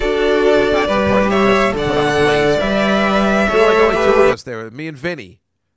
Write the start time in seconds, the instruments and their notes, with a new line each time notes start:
0.00 cello D4, viola F#4, violin A4 D5
0.87 cello G3, viola G4, violin B4
1.29 violin C#5 E5
1.71 cello D3, viola A4, violin D5
1.78 violin F#5
2.59 cello G3, viola B4, violin E5
3.47 cello A3, viola A4, violin C#5
3.94 viola G4, violin B4